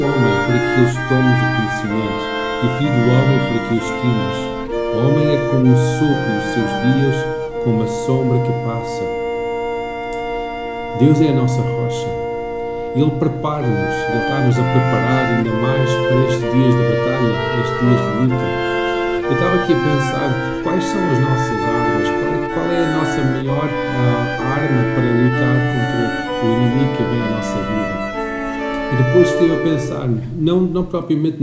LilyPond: <<
  \new Staff \with { instrumentName = "violin" } { \time 4/4 \tempo 4 = 64 f''4 g''4 f''2~ | f''4 d''4 g''2 | f''1~ | f''2~ f''8 g''4 f''8~ |
f''8 c''4 d''4 e''4 f''8~ | f''8 g''4. a''2 | fis''4 g''2 fis''4~ | fis''4 e''4. d''4. | }
  \new Staff \with { instrumentName = "oboe" } { \time 4/4 ais'8 gis'8 g'4 c''4 ais'4 | c''4 ais'2.~ | ais'1~ | ais'2.~ ais'8 a'8~ |
a'8 c''4 ais'2 c''8~ | c''8 d''8 c''8 ais'8 a'2~ | a'4 b'4 a'2 | b'2 a'2 | }
  \new Staff \with { instrumentName = "viola" } { \time 4/4 g'8 f'8 dis'2 d'4 | c'4 f'4 dis'2 | d'1~ | d'2~ d'8 dis'8 d'8 c'8~ |
c'8 f'2 g'4 f'8~ | f'4. e'4. f'4 | e'4 d'4 e'4 d'4~ | d'2 cis'4 fis'4 | }
  \new Staff \with { instrumentName = "bassoon" } { \time 4/4 d'4 dis'4 a4 g4 | a4 ais4 dis8 f8 g8 dis8 | ais1~ | ais2~ ais8 dis4 f8~ |
f8 a4 ais4 a8 g8 a8~ | a8 ais8 c'4 cis'4 d'4 | cis'4 b4 cis'4 d'8 cis'8 | b8 a8 g4 a4 d4 | }
>>